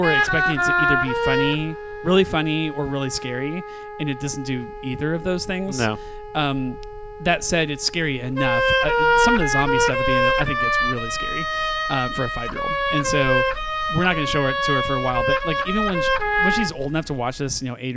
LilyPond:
\new Staff \with { instrumentName = "oboe" } { \time 4/4 \tempo 4 = 115 gis'8 fis'8 f'4 ais'4 gis'4~ | gis'1~ | gis'1~ | gis'1 |
c''4 ais'4 gis'8 ais'8 c''4 | d''4 dis''2. | cis''4 c''4 dis''4 cis''4~ | cis''4 c''8 cis''8 dis''8 c''8 gis'4 | }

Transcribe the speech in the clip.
were expecting it to either be funny, really funny, or really scary, and it doesn't do either of those things. No. Um, that said, it's scary enough. Uh, some of the zombie stuff at the end, I think it's really scary uh, for a five year old, and so we're not going to show it to her for a while. But like even when she, when she's old enough to watch this, you know, eight